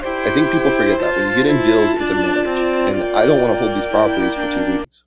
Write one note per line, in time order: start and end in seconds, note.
0.00 1.01 E4
0.00 0.97 G4
0.00 1.94 C5
0.00 0.98 G5
0.97 3.87 F4
0.97 1.47 F4
0.97 2.91 A5
1.47 1.95 E4
1.99 2.45 D4
1.99 4.84 D5
2.45 2.93 C4
2.95 4.84 A#3
2.95 4.84 G5
3.91 4.36 E4
4.36 4.84 D4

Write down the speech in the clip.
I think people forget that when you get in deals, it's a marriage. And I don't want to hold these properties for two weeks.